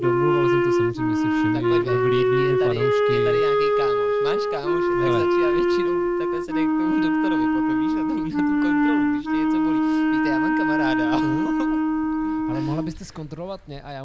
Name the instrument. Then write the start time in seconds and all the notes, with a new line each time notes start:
clarinet
0.00 F4
0.93 D#4
1.60 F4
1.84 F#4
2.75 G#4
4.63 F4
6.47 D#4
8.30 D4
9.22 D#4